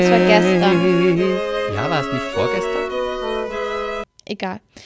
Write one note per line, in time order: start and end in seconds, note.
0.00 0.59 C4
0.00 0.58 D#4
0.00 0.59 D#5
0.00 1.16 G#5
0.59 1.16 C#4
0.59 0.88 F4
0.59 1.17 C#5
0.88 1.15 F#4
1.15 1.72 G#3
1.15 2.30 G#4
1.15 1.71 C5
1.15 1.73 D#5
1.71 2.30 C#4
1.71 2.87 C#5
1.71 2.32 E5
2.32 2.88 A#3
2.32 3.47 F#4
2.32 2.61 F#5
2.62 2.89 E5
2.88 3.17 B3
2.88 4.04 B4
2.88 3.47 D#5
3.20 3.47 A3
3.47 4.04 G#3
3.47 4.04 G#4
3.47 4.04 E5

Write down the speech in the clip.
Das war gestern. Ja, war es nicht vorgestern? Egal.